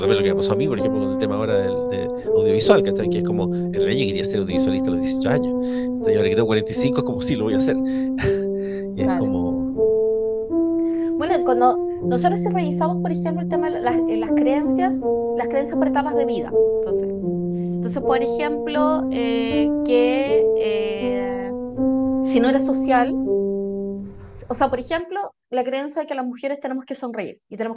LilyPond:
\new Staff \with { instrumentName = "tuba" } { \time 4/4 \tempo 4 = 80 g4 c'4 b4 a8 g8 | f4 g4 c'4 b4 | a4 b4 c'4 g4 | c'4 a4 e'4 f'4 |
f2 f'8 e'8 d'8 c'8 | ais4 c'8 ais8 a8 g8 f4 | ais4 c'4 d'4 a4 | b4 c'2 g4 | }